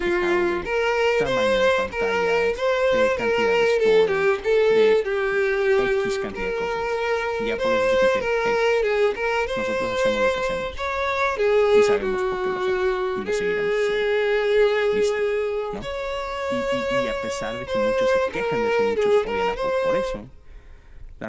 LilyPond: \new Staff \with { instrumentName = "violin" } { \time 4/4 \tempo 4 = 95 f'4 ais'4 c''4 ais'4 | c''4 ais'4 a'8 g'8 a'4 | g'2 ais'2 | c''4 ais'4 gis'8 ais'8 c''4~ |
c''4 cis''4 gis'4 fis'4~ | fis'4 gis'2.~ | gis'4 cis''2. | c''4 ais'4 gis'8 ais'8 c''4 | }